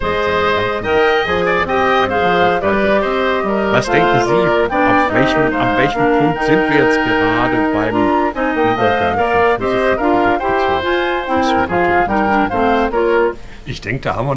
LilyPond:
<<
  \new Staff \with { instrumentName = "flute" } { \time 4/4 \tempo 4 = 144 dis''2 g''4 gis''4 | g''4 f''4~ f''16 d''4 dis''8.~ | dis''4~ dis''16 f''4 d''4 g''8.~ | g''16 dis''4 f''2 g''8.~ |
g''2~ g''8 gis''8 ais''4 | gis''8 g''8 f''2 dis''4 | f''4 g''4 gis''4 g''4 | f''4 g''4 f''4 cis''4 | }
  \new Staff \with { instrumentName = "oboe" } { \time 4/4 c''2 dis''4. d''8 | dis''4 c''4~ c''16 b'4 c''8.~ | c''16 ais'4 c''4 ais'4 d''8.~ | d''16 g'4 c''4 ais'4.~ ais'16~ |
ais'1 | dis''2 d''4 c''4 | ais'4 c''2~ c''8 ais'8 | gis'4 ais'4 c''4 ais'4 | }
  \new Staff \with { instrumentName = "clarinet" } { \time 4/4 gis'2 ais'4 gis'4 | g'4 gis'4~ gis'16 g'4.~ g'16~ | g'4~ g'16 f'2 d'8.~ | d'16 dis'2 d'4 dis'8.~ |
dis'2. f'4 | dis'4 c''4 ais'4 g'4 | f'4 g'4 f'4 e'4 | f'4 dis'8 d'8 c'4 f'4 | }
  \new Staff \with { instrumentName = "bassoon" } { \time 4/4 gis2 dis4 f4 | c'4~ c'16 f4 g4 c'8.~ | c'16 g4 a4 ais4 b8.~ | b16 c'8 ais8 gis4 ais4 dis8.~ |
dis2 dis'4 d'4 | c'8 ais8 a4 ais4 c'4 | d'4 e'4 f'4 c'4 | f4 g4 a4 ais4 | }
>>